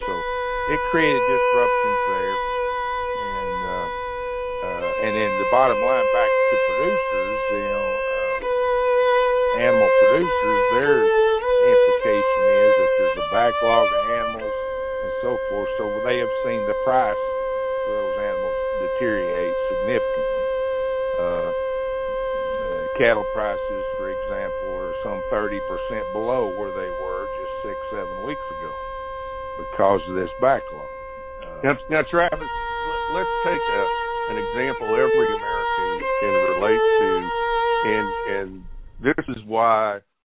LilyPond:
\new Staff \with { instrumentName = "violin" } { \time 4/4 \tempo 4 = 50 b'1 | c''2. b'4 | c''8 b'8 a'8 b'8 c''4 d''4 | c''1~ |
c''1~ | c''1~ | c''2. ais'4~ | ais'4 a'8 ais'8 c''8 a'8 ais'4 | }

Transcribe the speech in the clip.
So it created disruptions there, and uh, uh, and then the bottom line back to producers, you know, uh, animal producers, their implication is that there's a backlog of animals and so forth. So they have seen the price for those animals deteriorate significantly. Uh, uh, cattle prices, for example, are some 30% below where they were just six, seven weeks ago because of this backlog. Uh, now, now, Travis, let's take a, an example every American can relate to, and and this is why